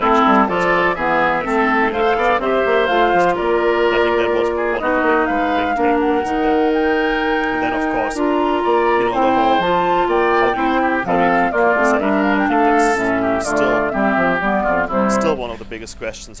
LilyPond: <<
  \new Staff \with { instrumentName = "flute" } { \time 4/4 \tempo 4 = 125 a'4 d''4 e''2 | f''4 e''4 f''4 d''4~ | d''2 dis''4 f''4~ | f''8 fis''4. g''2~ |
g''4 ais''2 g''4 | a''4 g''2 f''4 | d''4 e''8 f''16 g''16 f''4 e''4 | d''4 e''4 d''4 c''4 | }
  \new Staff \with { instrumentName = "oboe" } { \time 4/4 e'4 a'4 gis'4 a'4 | c''8 d''8 c''2 ais'4~ | ais'4. gis'8 fis'4 b'4 | ais'1~ |
ais'2 d''4 c''4~ | c''4 d''4 c''8 g'8 a'4 | f'4 ais'4 a'4. g'8 | f'4 g'4. f'8 e'4 | }
  \new Staff \with { instrumentName = "clarinet" } { \time 4/4 c'4 f'4 b4 c'4 | a'4 g'4 f'2~ | f'2 dis'2 | d'4 dis'2.~ |
dis'4 f'2 e'4 | f'2 e'4 c'4 | ais8 c'8 d'2 cis'4 | a4 c'4 b4 g4 | }
  \new Staff \with { instrumentName = "bassoon" } { \time 4/4 a8 g8 f4 e4 a4~ | a8 b8 c'8 ais8 a8 f8 ais4~ | ais2 b8 ais8 gis4 | ais4 dis2. |
dis'4 d'4 ais4 c'4 | f4 ais4 c'4 f4 | ais8 a8 g4 a4 a,4 | d4 g8 f8 g8 f,8 c4 | }
>>